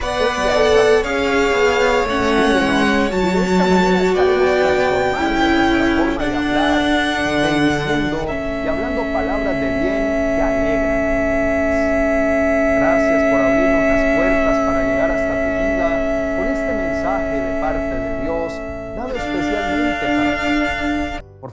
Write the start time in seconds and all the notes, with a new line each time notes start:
0.00 B3 B4 D5 F#5
0.55 A4
1.01 C#4 G#4 C#5 F5
1.52 B3
2.04 A3 C#4 F#5
2.59 G#3
3.09 F#3 F#4 A5
4.12 B3 D5 G5
5.16 C#4 E4 A4
6.18 D4 F#5
7.24 D3
8.26 A3 C#4 E5
19.13 D4 F5